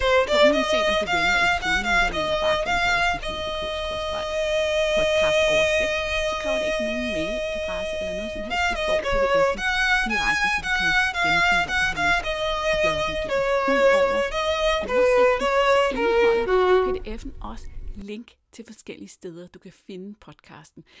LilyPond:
\new Staff \with { instrumentName = "violin" } { \time 4/4 \tempo 4 = 113 c''8 d''8 dis''4 f''4 fis''8 f''8 | dis''4 f''4 dis''2~ | dis''1~ | dis''1 |
f''8 dis''8 cis''4 fis''4 gis''4 | fis''4 f''4 fis''8 f''8 dis''4~ | dis''4 cis''2 dis''4 | b'4 cis''4 ais'4 fis'4 | }